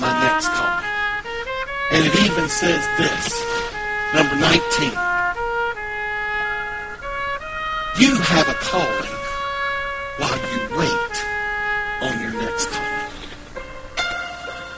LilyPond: \new Staff \with { instrumentName = "oboe" } { \time 4/4 \tempo 4 = 146 dis'4 f'4 gis'4 ais'8 c''8 | cis''4 c''8 ais'8 gis'2 | ais'4 gis'2 ais'4 | f'4 ais'4 gis'2~ |
gis'4 cis''4 dis''4. cis''8~ | cis''4 c''4 cis''2~ | cis''4 c''4 ais'4 gis'4~ | gis'2 ais'4 gis'4 | }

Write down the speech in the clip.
my next calling. And it even says this, number 19. You have a calling while you wait on your next calling.